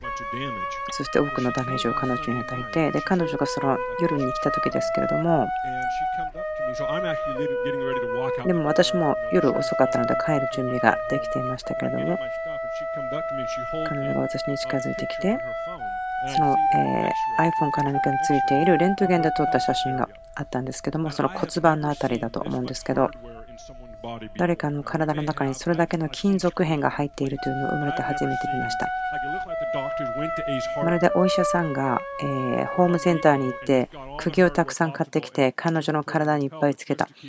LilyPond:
\new Staff \with { instrumentName = "flute" } { \time 4/4 \tempo 4 = 57 cis''4 dis''2 b'4 | dis''8 e''8 fis''4 dis''4 b'4 | dis''4 e''4 dis''4 e''4~ | e''2. fis''8 g''8 |
a''4 g''4 fis''4 e''4~ | e''1~ | e''2 fis''2 | e''4. d''8 cis''2 | }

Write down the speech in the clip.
そして多くのダメージを彼女に与えて、で彼女がその夜に来た時ですけれども、でも私も夜遅かったので帰る準備ができていましたけれども、彼女が私に近づいてきて、その、え iPhone か何かについているレントゲンで撮った写真があったんですけども、その骨盤の辺りだと思うんですけど、誰かの体の中にそれだけの金属片が入っているというのを生まれて初めて見ました。まるでお医者さんが、えホームセンターに行って釘をたくさん買ってきて彼女の体にいっぱいつけた